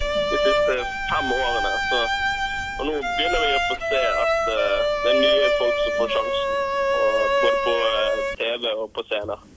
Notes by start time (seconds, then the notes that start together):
0.00 D5
0.77 G5
3.01 F5
3.80 E5
4.56 D5
6.08 C#5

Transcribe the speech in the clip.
de siste fem årene. Så, og nå begynner vi å få se at uh, det er nye folk som får sjansen. Og, både på uh, TV og på scener.